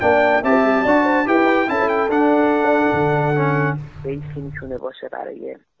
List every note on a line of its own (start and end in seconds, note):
0.00 0.42 A#3
0.00 0.42 D4
0.00 0.42 D5
0.00 0.42 G5
0.42 0.84 C4
0.42 0.85 G4
0.42 0.83 E5
0.42 1.27 A5
0.83 1.26 D4
0.83 1.25 F#4
0.83 1.04 D5
1.04 1.25 C5
1.25 1.68 E4
1.25 1.67 G4
1.25 1.68 B4
1.25 1.69 G5
1.67 2.09 C#4
1.67 2.09 E4
1.67 3.79 A4
1.67 1.88 A5
1.88 2.09 G5
2.09 2.92 D4
2.09 3.35 D4
2.09 3.77 F#5
2.93 3.76 D3
3.35 3.77 C#4